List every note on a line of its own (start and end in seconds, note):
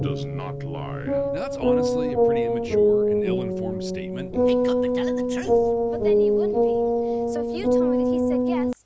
0.00 1.06 C#3
1.06 1.60 C#4
1.62 2.14 B3
2.14 2.69 A#3
2.70 3.23 G#3
3.23 4.32 F#3
4.34 5.43 B3
5.46 6.00 A#3
6.00 6.53 G#3
6.53 7.62 A#3
7.63 8.72 B3